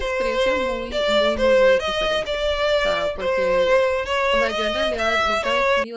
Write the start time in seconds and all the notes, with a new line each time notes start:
0.00 C5
0.91 D5
1.37 C5
1.79 D#5
2.26 D5
3.20 C5
4.05 C#5
4.48 D#5
4.98 E5
5.43 C#5